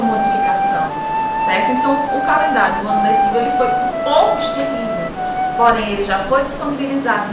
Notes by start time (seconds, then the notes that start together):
0.00 G5
0.88 A5
2.06 G5
2.68 A5
2.87 G5
3.31 F#5
3.90 E5
5.13 F#5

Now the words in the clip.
modificação, certo? Então, o calendário do ano letivo ele foi um pouco estendido. Porém, ele já foi disponibilizado